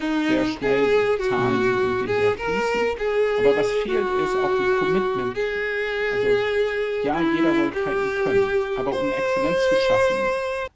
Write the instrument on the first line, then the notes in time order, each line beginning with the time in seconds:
violin
0.00 D#4
0.61 G#4
1.19 F#4
2.07 G#4
2.37 A#4
2.98 G#4
3.87 F#4
5.34 G#4
7.13 E4
7.73 G4
8.91 C5